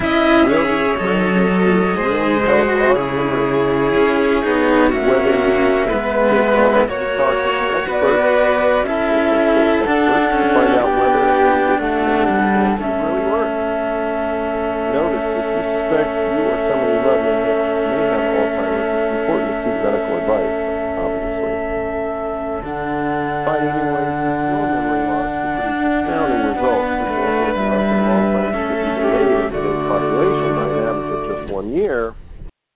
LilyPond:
<<
  \new Staff \with { instrumentName = "flute" } { \time 4/4 \tempo 4 = 61 e''4 dis''2 cis''4~ | cis''4 e''2 cis''4 | d''4 e''4 fis''4 g''4 | fis''4 e''2.~ |
e''1~ | e''2. fis''4~ | fis''1 | e''2 d''2 | }
  \new Staff \with { instrumentName = "violin" } { \time 4/4 dis''8 cis''4. c''4 gis'4~ | gis'4 fis'4 b'4 cis''4 | b'4 a'2 g'4 | a'1~ |
a'1~ | a'1~ | a'2. b'4~ | b'4 a'8 g'8 fis'2 | }
  \new Staff \with { instrumentName = "cello" } { \time 4/4 e'8 gis'8 a'4 gis'8 fis'8 e'4~ | e'8 dis'8 cis'4 b4 fis'4~ | fis'4 e'4 d'8 cis'8 d'4~ | d'4 cis'2.~ |
cis'1~ | cis'2. d'4~ | d'1~ | d'4 cis'4 a2 | }
  \new Staff \with { instrumentName = "cello" } { \time 4/4 cis'4 fis4 gis4 cis4 | cis'8 b8 ais4 gis4 ais4 | b4 cis'4 d'4 b4 | a8 g8 a2.~ |
a1~ | a2. d4~ | d2 d'8 cis'8 b8 a8 | g4 a4 d2 | }
>>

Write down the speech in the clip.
Will these brain boosters really help our memory? Well, this is WebMD's take, take on it. They talked with the experts quote unquote experts to find out whether and which memory enhancers really work. Notice if you suspect you or someone you love may have may have Alzheimer's, it's important to seek medical advice, obviously. Finding new ways to slow memory loss could produce astounding results. For example, if the onset of Alzheimer's could be delayed in today's population by an average of just one year,